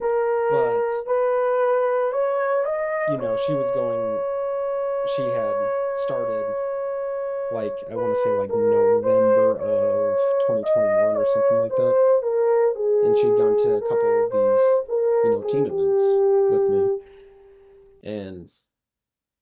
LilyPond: \new Staff \with { instrumentName = "horn" } { \time 4/4 \tempo 4 = 113 ais'2 b'2 | cis''4 dis''4 cis''2~ | cis''1~ | cis''2. b'4 |
ais'4 c''4 cis''2 | dis''4 cis''4 c''4 ais'4 | gis'2 ais'4 c''4 | ais'4 gis'8 g'2~ g'8 | }